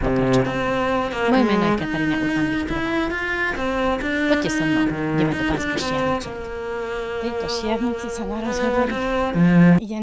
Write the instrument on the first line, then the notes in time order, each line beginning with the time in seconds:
cello
0.01 C3
0.45 C4
1.12 A#3
1.35 G#3
1.78 D#4
2.68 E4
3.10 F4
3.55 C4
4.01 D4
4.44 D#4
4.89 D#3
5.32 D#4
5.57 D4
5.80 C4
6.22 A#3
8.44 B3
8.90 C4
9.34 F3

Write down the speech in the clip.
pokračovanie. Moje meno je Katarína Urban-Richterová. Poďte so mnou. Ideme do Banskej šiavnice. V tejto šiavnici sa na rozhovory ide